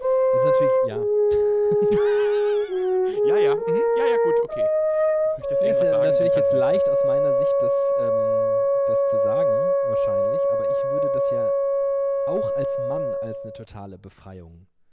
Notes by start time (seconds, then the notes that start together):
0.00 C5
0.91 G#4
2.68 F#4
3.12 G#4
3.57 A#4
4.49 D#5
5.40 C#5